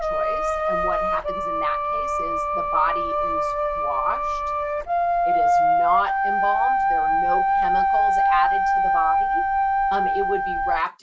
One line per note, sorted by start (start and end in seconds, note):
0.00 1.20 D#5
1.23 4.83 D5
4.85 6.00 F5
6.00 10.80 G5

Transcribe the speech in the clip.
choice. And what happens in that case is the body is washed. It is not embalmed. There are no chemicals added to the body. Um, it would be wrapped